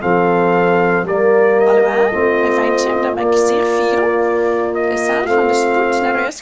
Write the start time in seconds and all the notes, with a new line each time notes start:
0.00 F3 C4 A4 F5
1.04 G3 A#3 A#4 D5
1.59 D#5
2.12 A3 C4 F4
3.15 A#3 D5
4.74 D#5
5.25 A3 C4 F5